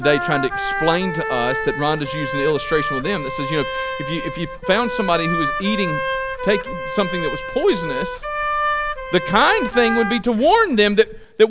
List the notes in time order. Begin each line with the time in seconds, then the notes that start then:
0.00 F4
0.49 G4
0.99 A4
2.03 C5
2.53 D5
3.03 C5
4.62 B4
5.12 D5
5.63 C5
6.38 B4
6.65 C5
7.66 B4
8.21 D5
8.96 C5
9.45 B4
9.72 G4